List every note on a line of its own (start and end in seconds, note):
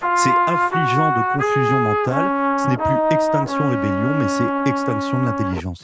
0.02 0.71 F4
0.71 1.39 F#4
1.39 2.09 G#4
2.09 2.78 C#4
2.78 3.46 D#4
3.46 5.56 C#4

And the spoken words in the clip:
C'est affligeant de confusion mentale, ce n'est plus extinction rébellion, mais c'est extinction de l'intelligence.